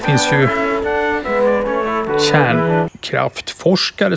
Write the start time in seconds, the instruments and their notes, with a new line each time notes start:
0.00 cello B3, trombone D4, horn B4, trumpet G5
0.40 cello C#4, trombone E4, horn A4, trumpet E5
0.83 cello D4, trombone D4, trumpet F#5
1.22 cello G#3, trombone B3, horn B4, trumpet E5
1.45 trumpet D5
1.64 cello A3, trombone C#4, trumpet C#5
1.85 trombone E4, horn A4
2.06 cello D3, trombone F#4, trumpet B4
2.26 trombone B3
2.47 cello E3, trombone E4, horn G#4
2.67 trombone D4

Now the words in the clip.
finns ju kärnkraftforskare